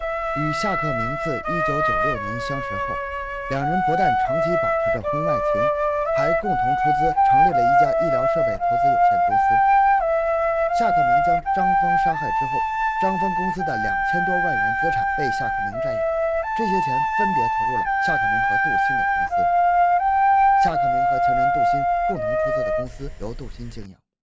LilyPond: \new Staff \with { instrumentName = "flute" } { \time 4/4 \tempo 4 = 84 e''2 dis''4 cis''4~ | cis''4 fis''4 e''4 d''4~ | d''8 e''8 fis''4 g''8 f''8 e''4 | f''4 g''4 e''4 f''4 |
g''4 a''2 g''4~ | g''2 e''4 a''4~ | a''4 g''2 f''4 | g''4 f''2 dis''4 | }